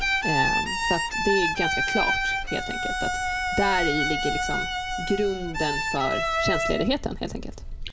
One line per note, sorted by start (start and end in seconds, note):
0.00 0.22 G5
0.22 0.65 A5
0.65 1.10 A#5
1.11 1.55 A5
1.55 2.44 G5
2.47 5.53 F#5
5.53 5.98 A5
5.99 6.88 E5